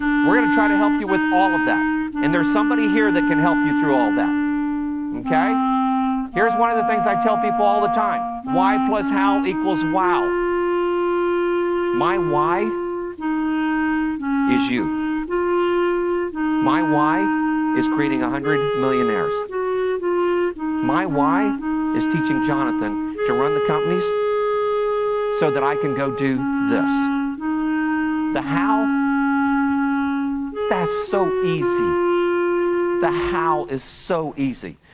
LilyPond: \new Staff \with { instrumentName = "clarinet" } { \time 4/4 \tempo 4 = 57 d'4 dis'4 d'2~ | d'4 c'4 ais2 | c'8 cis'8 dis'8 f'2~ f'8~ | f'8 dis'4 cis'8 dis'8 f'4 dis'8~ |
dis'4. gis'4 fis'8 f'8 dis'8 | cis'8 dis'4. gis'2~ | gis'4 cis'4 dis'4 cis'4~ | cis'4 gis'8 fis'8 f'2 | }